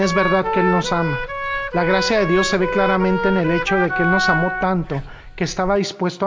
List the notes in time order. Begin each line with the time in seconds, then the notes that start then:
0.00 C#5
0.43 A4
0.84 B4
1.27 C#5
1.72 B4
2.13 C#5
2.59 B4
2.98 A#4
3.43 B4
3.65 G4
3.88 F#4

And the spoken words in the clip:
es verdad que Él nos ama. La gracia de Dios se ve claramente en el hecho de que Él nos amó tanto que estaba dispuesto